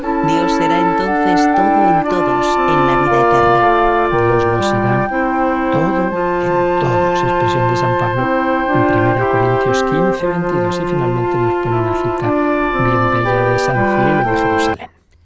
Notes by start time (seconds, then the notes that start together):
0.00 C#4 E4 A4 A5
1.04 D4 F#5
1.52 E4 G5
2.03 F4 D5 A5
2.56 C4
3.06 A#3 F5
3.59 A3
4.10 A#3 G5
4.58 G3
5.09 C4 E4 C5
6.10 F3 F4 A5
8.14 C4 E4 G5
8.66 D4 F4
9.17 E4 G4
9.66 C4
10.18 F3 F4 A5
11.21 F4
11.70 E4
12.21 D4 D5
12.72 C4
13.22 B3 G4 G5
13.73 G3 F4 B4
14.23 A3 E4 C5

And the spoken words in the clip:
Dios será entonces todo en todos en la vida eterna. Dios lo será todo en todos. Expresión de San Pablo en 1 Corintios 15, 22 y finalmente nos pone una cita bien bella de San Cirilo de Jerusalén.